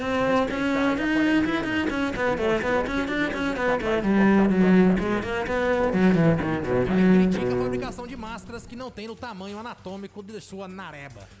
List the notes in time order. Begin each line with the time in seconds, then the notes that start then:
0.00 C4
0.50 C#4
0.97 D#4
1.45 E4
1.64 D#4
1.89 C#4
2.16 B3
2.38 A3
2.62 B3
2.86 C#4
3.08 D4
3.33 C#4
3.56 B3
3.81 A3
4.03 G3
4.49 F#3
4.99 G#3
5.22 A#3
5.46 B3
5.93 F#3
6.15 E3
6.41 D#3
6.63 B2
6.87 F#3
7.37 B2